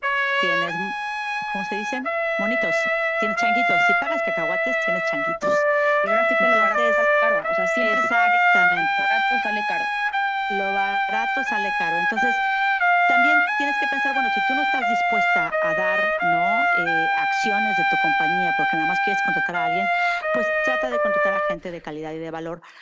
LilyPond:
\new Staff \with { instrumentName = "trumpet" } { \time 4/4 \tempo 4 = 89 cis''4 gis''2 e''4~ | e''4 f''4 e''2 | d''4 e''4 d''4 e''4 | f''4 g''4 gis''4 g''4~ |
g''4 gis''4 g''4 f''4 | gis''4 g''4 f''4 dis''4 | f''4 g''2.~ | g''4 f''4 dis''4 d''4 | }